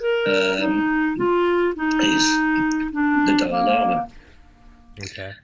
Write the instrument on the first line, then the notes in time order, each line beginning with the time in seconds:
clarinet
0.00 A#4
0.58 D#4
1.16 F4
1.75 D#4
2.92 D4
3.48 A#3